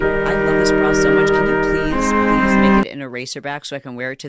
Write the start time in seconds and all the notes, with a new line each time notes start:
0.00 D#3 G3 D#4 A#4
1.90 G#3 C4 C5
2.41 G3